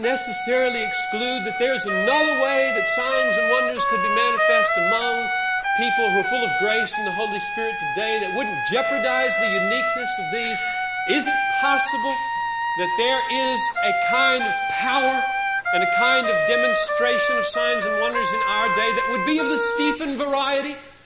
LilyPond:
\new Staff \with { instrumentName = "trumpet" } { \time 4/4 \tempo 4 = 96 fis''2. dis''4 | e''4 dis''4 cis''4 dis''8 e''8 | fis''4 g''4 fis''4 gis''4~ | gis''2 e''2 |
fis''2 g''4 ais''4~ | ais''2 f''4 g''4~ | g''4 f''4 dis''4 d''4 | dis''8 d''8 c''2 ais'4 | }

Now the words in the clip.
necessarily exclude that there's another way that signs and wonders could be manifest among people who are full of grace and the Holy Spirit today that wouldn't jeopardize the uniqueness of these? Is it possible that there is a kind of power and a kind of demonstration of signs and wonders in our day that would be of the Stephen variety